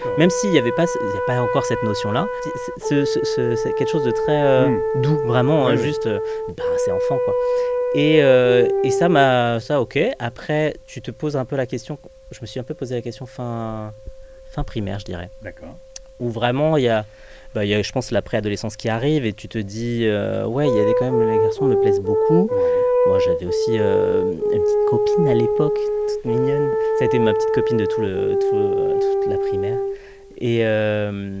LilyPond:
\new Staff \with { instrumentName = "horn" } { \time 4/4 \tempo 4 = 64 b'2. a'4~ | a'2. b'4~ | b'4 g'4 c''2~ | c''1~ |
c''1~ | c''2 b'8 a'8 g'8 a'8 | b'4 a'4 gis'2 | a'2 g'2 | }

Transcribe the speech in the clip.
Même s'il n'y avait pas, il y a pas encore cette notion-là. C'est quelque chose de très euh, hmm. doux, vraiment, hein, juste, euh, bah, c'est enfant quoi. Et, et ça m'a, ça ok. Après, tu te poses un peu la question. Je me suis un peu posé la question fin, fin primaire, je dirais. D'accord. Où vraiment il y a bah, y a, je pense, la préadolescence qui arrive et tu te dis, euh, ouais, il y a des, quand même, les garçons me plaisent beaucoup. Moi, j'avais aussi euh, une petite copine à l'époque, toute mignonne. Ça a été ma petite copine de tout le, tout, euh, toute la primaire. Et,